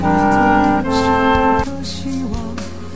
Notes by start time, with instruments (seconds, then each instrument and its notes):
0.00 bassoon G3, clarinet D4, oboe A#4, flute G5
0.83 bassoon A3, clarinet C4, oboe C5, flute A5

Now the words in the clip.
的生活和希望